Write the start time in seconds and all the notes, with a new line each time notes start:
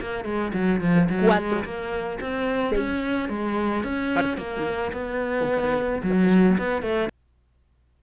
0.00 A#3
0.24 G#3
0.53 F#3
0.81 F3
1.09 F#3
1.36 G#3
1.64 A#3
2.20 C4
2.75 C#4
3.29 G#3
3.83 C#4
4.37 A#3
4.92 B3
6.02 F#3
6.58 B3
6.82 A3